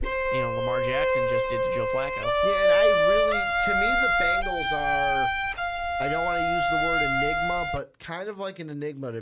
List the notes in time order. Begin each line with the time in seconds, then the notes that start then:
0.04 C5
2.22 D5
3.31 F5
4.41 G5
5.57 F5